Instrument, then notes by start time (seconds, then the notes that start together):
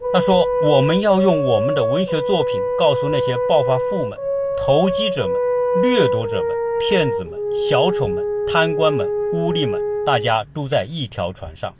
horn
0.00 B4
1.06 C#5
2.07 B4
4.15 C#5
5.18 B4
6.21 A#4
7.24 G#4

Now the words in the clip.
他说：“我们要用我们的文学作品告诉那些暴发户们、投机者们，掠夺者们、骗子们、小丑们、贪官们、污吏们，大家都在一条船上。